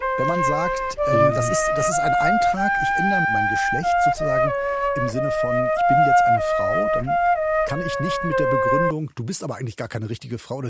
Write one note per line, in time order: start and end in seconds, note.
0.00 0.95 C5
0.97 1.29 D5
1.29 1.91 D#5
1.91 2.55 F5
2.56 3.82 G5
3.82 4.14 F5
4.17 4.47 D#5
4.47 5.11 C#5
5.13 5.76 D#5
5.76 6.37 F5
6.37 7.01 D#5
7.06 7.35 F5
7.35 7.67 D#5
7.67 8.31 C#5
8.31 8.91 C5